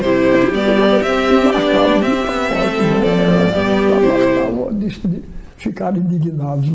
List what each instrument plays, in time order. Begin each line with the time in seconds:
0.00 cello C3, viola E4, violin G4 C5
0.50 cello G3, viola B3, violin D5
1.02 cello C4, viola C4, violin E5
1.51 cello B3, viola D4, violin D5
2.01 cello C4, viola C4, violin E5
2.27 cello B3
2.53 cello A3, violin A4
2.77 cello G3
3.03 cello F3, violin D5
3.52 cello G3, viola B3, violin G4
4.02 cello C3, viola E4, violin C5